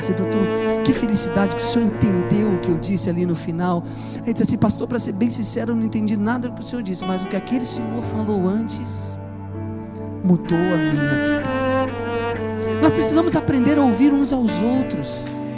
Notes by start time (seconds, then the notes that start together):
0.00 A3
0.97 A#3
1.91 A#2
2.85 D#3
10.50 D#4
10.95 D4
11.41 C4
11.88 A#3
12.37 A3
13.34 A#3